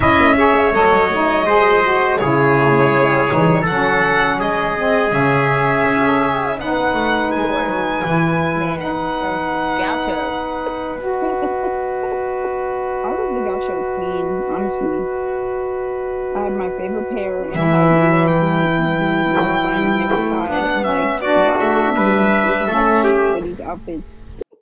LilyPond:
<<
  \new Staff \with { instrumentName = "violin" } { \time 4/4 \tempo 4 = 82 e''4 dis''2 cis''4~ | cis''4 fis''4 dis''4 e''4~ | e''4 fis''4 gis''2 | fis''2. dis''4~ |
dis''1~ | dis''1 | e''4 g''2. | fis''8 e''8 d''8 e''2~ e''8 | }
  \new Staff \with { instrumentName = "trumpet" } { \time 4/4 dis''8 cis''4. c''4 gis'4~ | gis'4 a'4 gis'2~ | gis'4 b'2.~ | b'1~ |
b'1~ | b'1~ | b'1~ | b'4 fis'4 b'4 a'8 g'8 | }
  \new Staff \with { instrumentName = "saxophone" } { \time 4/4 e'8 gis'8 a'8 dis'8 gis'8 fis'8 e'4~ | e'8 dis'8 cis'4. c'8 cis'4~ | cis'4 dis'2 e'4 | dis'2. fis'4~ |
fis'1~ | fis'1 | e'1 | d'8 cis'8 d'2 cis'4 | }
  \new Staff \with { instrumentName = "double bass" } { \time 4/4 cis'4 fis4 gis4 cis4~ | cis8 e8 fis4 gis4 cis4 | cis'4 b8 a8 gis8 fis8 e4 | b1~ |
b1~ | b1 | e2~ e8 fis8 g8 a8 | b4. a8 g4 a4 | }
>>